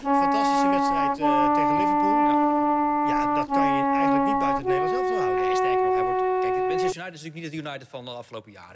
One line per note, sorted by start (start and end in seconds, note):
0.00 1.15 C#4
1.16 3.45 D4
3.45 4.60 C#4
4.61 6.92 F#4